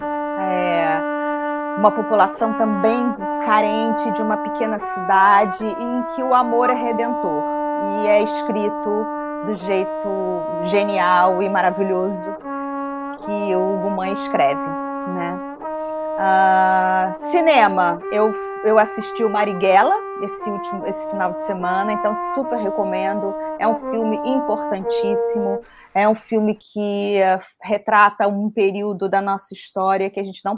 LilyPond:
\new Staff \with { instrumentName = "trombone" } { \time 4/4 \tempo 4 = 75 d'2. cis'4 | d'2 fis'4 e'4 | d'1 | dis'2.~ dis'8 cis'8~ |
cis'8 dis'4 cis'2 dis'8~ | dis'4. d'4 g'4.~ | g'4. f'8 dis'4 f'4 | dis'4. d'16 c'16 d'4 ais4 | }